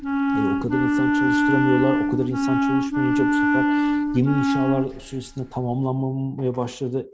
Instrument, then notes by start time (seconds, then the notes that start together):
clarinet
0.00 C#4
0.67 D4
2.28 C#4
2.90 D4
4.21 C#4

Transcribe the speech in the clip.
E, o kadar insan çalıştıramıyorlar. O kadar insan çalışmayınca bu sefer gemi inşalar süresinde tamamlanmamaya başladı.